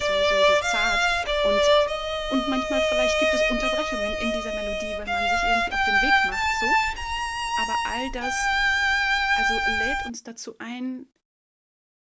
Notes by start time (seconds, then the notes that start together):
0.00 D5
0.61 F5
1.26 D5
1.87 D#5
5.07 F5
5.70 G5
6.31 A5
6.96 A#5
8.21 G5